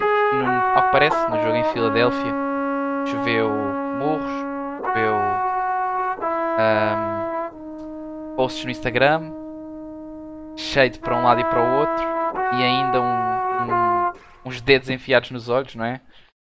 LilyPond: \new Staff \with { instrumentName = "trombone" } { \time 4/4 \tempo 4 = 136 gis'4 fis'4. e'8 dis'4 | cis'1~ | cis'2. fis'4~ | fis'2 e'2~ |
e'4 dis'2.~ | dis'1~ | dis'4 e'2. | fis'2. f'4 | }